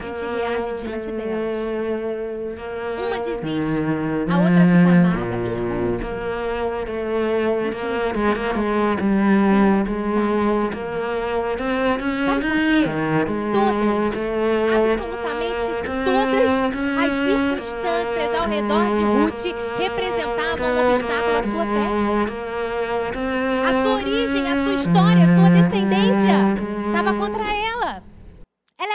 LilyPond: \new Staff \with { instrumentName = "cello" } { \time 4/4 \tempo 4 = 70 ais4 a2 ais4 | dis4 f4 ais,4 ais4 | a4 ais8 gis16 ais16 gis8 g4 gis8~ | gis8 ais4 c'8 cis'8 dis'8 dis8 gis8~ |
gis8 a4 ais4 c'4 cis'8~ | cis'8 ais4 gis4 ais4. | b8 ais8 gis4 ais4 c'4 | cis'4 f4 g4 gis4 | }